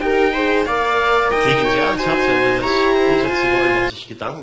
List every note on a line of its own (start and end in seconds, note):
0.00 0.65 D#4
0.00 0.34 G4
0.00 0.33 A#4
0.00 0.65 G5
0.33 0.68 G#4
0.33 0.65 C5
0.65 1.31 A#3
0.65 1.96 A#4
0.65 1.30 D5
0.65 1.30 F5
1.30 2.64 D#4
1.30 1.63 D#5
1.30 1.96 G5
1.64 1.97 C#5
1.96 2.61 F#4
1.96 2.61 C5
1.96 2.61 G#5
2.61 3.29 E4
2.61 3.26 G4
2.61 2.93 C#5
2.61 3.24 A#5
2.93 3.90 C5
3.24 3.90 F4
3.24 3.89 G#5